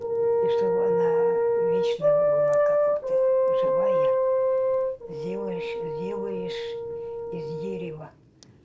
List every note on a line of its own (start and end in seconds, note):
0.00 2.00 A#4
2.00 3.00 D5
3.02 5.00 C5
5.00 7.99 A#4